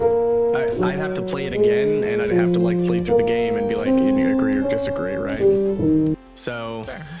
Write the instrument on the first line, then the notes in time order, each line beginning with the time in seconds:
tuba
0.00 A#3
0.77 F#3
1.53 G#3
2.29 F3
3.08 A#3
3.85 C4
4.61 C#4
5.38 G3
5.78 D#3